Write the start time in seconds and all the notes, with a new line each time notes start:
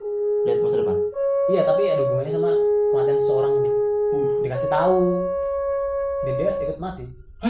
0.00 G#4
1.13 C#5
2.25 G#4
4.51 C#5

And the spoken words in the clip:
Lihat masa depan? Iya tapi ada hubungannya sama kematian seseorang gitu Uh. dikasih tahu. Dan dia ikut mati.